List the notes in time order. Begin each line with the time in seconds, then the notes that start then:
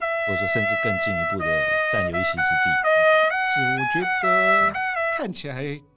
0.01 E5
1.39 D#5
2.13 E5
2.36 F#5
2.83 D#5
3.30 F#5
3.77 G#5
4.01 F#5
4.23 E5
4.74 F#5
4.95 E5